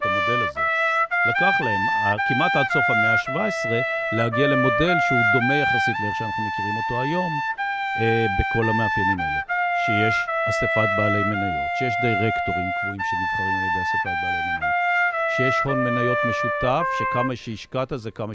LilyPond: \new Staff \with { instrumentName = "trumpet" } { \time 4/4 \tempo 4 = 111 d''4 e''4 f''8 g''8 a''4 | g''4 f''4 e''2 | d''4 f''4 g''4 a''4~ | a''2 g''2 |
a''4 g''8 f''4. e''4~ | e''4 f''2. | a''2 g''4 f''4 | e''4 d''2 c''4 | }